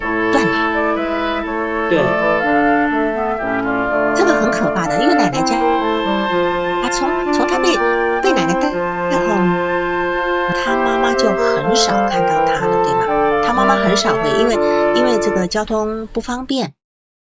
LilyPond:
<<
  \new Staff \with { instrumentName = "flute" } { \time 4/4 \tempo 4 = 124 cis''4. d''8 e''4 cis''4 | d''4 f''4 e''4. d''8~ | d''2 f''4 g''4 | a''1 |
g''2 a''2~ | a''2 g''4 e''4 | f''4 g''4 a''4 g''8 f''8 | e''2 d''2 | }
  \new Staff \with { instrumentName = "oboe" } { \time 4/4 a'2 b'4 a'4~ | a'2. g'8 f'8~ | f'2 a'4 c''4~ | c''2. d''4~ |
d''4 c''2.~ | c''1~ | c''2. d''4~ | d''4 cis''4 a'2 | }
  \new Staff \with { instrumentName = "clarinet" } { \time 4/4 e'1 | a4 d'4. b8 cis'4 | a2 d'4 e'4~ | e'4 f'2.~ |
f'4 e'4 f'2~ | f'2 g'2 | a'4 ais'4 a'2 | ais'4 a'8 g'8 f'2 | }
  \new Staff \with { instrumentName = "bassoon" } { \time 4/4 a,4 a4 gis4 a4 | f8 e8 d4 a4 a,4 | d2 d'4 c'8 ais8 | a8 g8 f4 f'8 e'8 d'8 c'8 |
ais4 c'4 f2~ | f4 f'4 e'4 c'8 ais8 | a8 g8 f8 e8 f4 d4 | g4 a4 d2 | }
>>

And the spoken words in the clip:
断奶，对，这个很可怕的，因为奶奶家啊，从从他被被奶奶带以后，他妈妈就很少看到他了，对吗？他妈妈很少会，因为因为这个交通不方便，